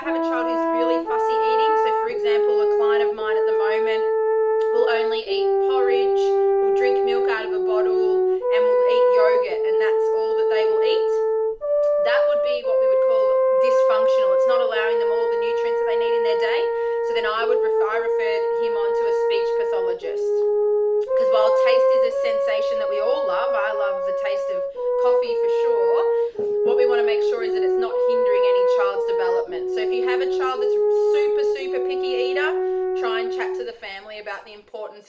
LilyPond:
\new Staff \with { instrumentName = "horn" } { \time 4/4 \tempo 4 = 57 e'4 a'4 gis'4 a'4~ | a'4 g'2 fis'4 | b'4 a'2 d''4 | c''2 ais'2~ |
ais'8 a'8 ais'2 gis'4 | c''4 cis''2~ cis''8 b'8 | ais'4 gis'4 fis'8 b'4 ais'8 | fis'4 gis'4 fis'2 | }